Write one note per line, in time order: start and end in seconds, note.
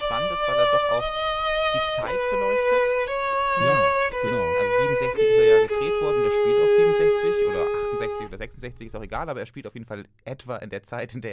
0.00 0.99 D5
0.99 2.03 D#5
2.06 3.07 B4
3.07 4.11 C#5
4.11 5.15 B4
5.16 5.68 A4
5.68 8.27 G#4